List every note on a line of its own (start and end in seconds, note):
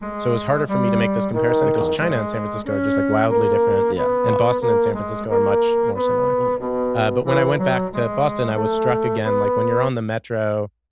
0.01 0.67 G#3
0.67 1.32 G3
1.32 1.98 D#3
1.98 2.64 G#3
2.64 3.29 C#4
3.29 3.95 A#3
3.96 4.61 B3
4.61 4.93 A#3
4.93 5.26 G#3
5.29 5.94 A#3
5.94 6.58 B3
6.58 7.24 B2
7.25 7.58 E3
7.58 7.91 F#3
7.92 8.54 G#3
8.54 9.20 A3
9.23 9.89 B3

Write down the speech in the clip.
So it was harder for me to make this comparison because China and San Francisco are just like wildly different. Yeah, and oh. Boston and San Francisco are much more similar. Oh. Uh, but when I went back to Boston, I was struck again. Like when you're on the metro